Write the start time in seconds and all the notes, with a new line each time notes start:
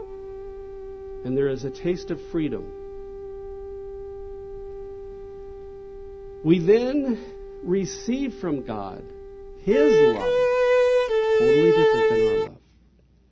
0.00 G4
9.70 A4
10.20 B4
11.09 A4